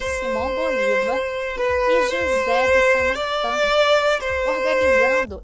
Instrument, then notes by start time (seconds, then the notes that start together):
violin
0.00 C5
1.57 B4
2.09 C5
3.14 D5
4.20 C5